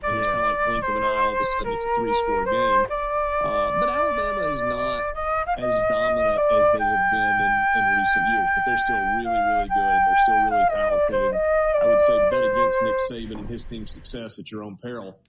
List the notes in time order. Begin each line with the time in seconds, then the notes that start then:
0.02 D5
0.81 C5
1.64 A#4
2.45 C5
2.89 D5
5.14 D#5
5.45 F5
5.59 D#5
6.36 D5
6.78 G5
9.24 F5
9.69 G5
10.50 F5
10.69 D#5
10.89 D5
11.11 C5
11.32 D#5
11.73 D5
12.31 C5